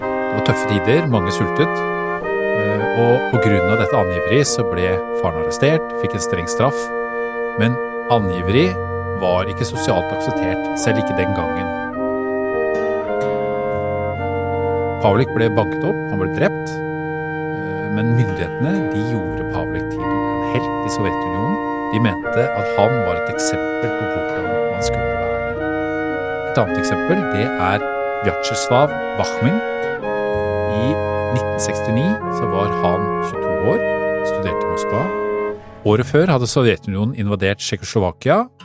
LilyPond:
<<
  \new Staff \with { instrumentName = "trumpet" } { \time 4/4 \tempo 4 = 54 c''4 d''4 dis''8 g''8 f''8 dis''8 | d''1~ | d''8. g''2 dis''4 f''16~ | f''4.~ f''16 g''2~ g''16~ |
g''2 ais''2 | f''4 fis''4 f''4 fis''4 | gis''8 fis''8 f''4 fis''4 gis''4~ | gis''4 cis''4 dis''4 c''4 | }
  \new Staff \with { instrumentName = "horn" } { \time 4/4 g'4 gis'4 ais'4 c''4 | ais'1~ | ais'4.~ ais'16 d''4 g'4 c''16~ | c''8. ais'2.~ ais'16~ |
ais'1 | d''4 dis''4 d''4 dis''4~ | dis''4 cis''2 c''4~ | c''4 gis'4 ais'4. gis'8 | }
  \new Staff \with { instrumentName = "trombone" } { \time 4/4 dis'4 f'4 dis'8 d'8 c'8 f'8~ | f'1~ | f'8. dis'4 d'4 dis'4~ dis'16~ | dis'8. d'4 dis'2~ dis'16~ |
dis'2 f'2 | ais'1 | gis'2 ais'4 dis'4~ | dis'4 f'4 dis'2 | }
  \new Staff \with { instrumentName = "tuba" } { \time 4/4 c'4 f4 g4 a4 | ais1~ | ais8. dis'8 d'8 c'8 b8 c'8 ais8 gis16~ | gis8. ais4 dis2~ dis16~ |
dis8. dis'4~ dis'16 d'2 | ais4 dis'4 ais4 dis'8 cis'8 | c'4 cis'4 ais4 gis4~ | gis4 f4 g4 gis4 | }
>>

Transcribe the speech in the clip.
Det var tøffe tider, mange sultet. Eh, og av dette angiveri så ble faren arrestert, fikk en streng straff. Men angiveri var ikke sosialt akseptert, selv ikke den gangen. Pavlik ble banket opp, han ble drept. Eh, men myndighetene de gjorde Pavlik til en helt i Sovjetunionen. De mente at han var et eksempel på hvordan man skulle være. Et annet eksempel det er Vjatsjeslav Bakhmin. I 1969 så var han 22 år, studerte i Moskva. Året før hadde Sovjetunionen invadert Tsjekkoslovakia,